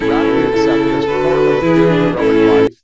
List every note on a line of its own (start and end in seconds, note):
0.00 0.25 A2
0.00 0.50 C#4
0.00 0.52 E4
0.00 1.06 A4
0.25 0.52 B2
0.53 1.08 C#3
0.53 1.07 E4
0.53 1.64 A4
1.06 1.61 D3
1.06 1.61 F#4
1.06 2.14 B4
1.61 2.15 E3
1.61 1.88 E4
1.61 2.17 G#4
1.88 2.15 D4
2.17 2.67 A2
2.17 2.67 C#4
2.17 2.67 E4
2.17 2.67 A4